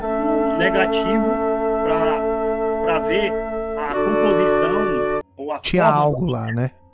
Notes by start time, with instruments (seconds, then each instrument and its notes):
0.00 bassoon A3, clarinet C#4, oboe A4, flute E5
3.90 bassoon D3, clarinet F#4, flute D5